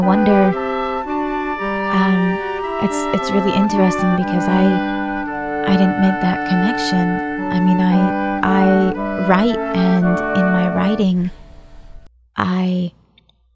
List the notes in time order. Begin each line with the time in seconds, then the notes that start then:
0.00 B3 D4 B4 G5
0.26 G4
0.51 C4 E5 A5
1.02 D4 F#4
1.08 D5
1.56 G3 G4 A#5
2.12 G4
2.38 F#4
2.62 E4 E5
2.88 D4
3.16 C4 A5
3.68 D4 F#4 D5
3.97 G5
4.20 G3 D4 B4
5.26 D3 A4 F#5
7.36 F#3 A5
7.89 G3 B4 G5
8.41 A3 F#4 F#5
8.93 G3 B4 E5
9.47 A3 C#4 A4
9.75 G4
9.97 D3 A3 F#4 D5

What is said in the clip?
wonder um it's it's really interesting because I I didn't make that connection. I mean, I I write and in my writing I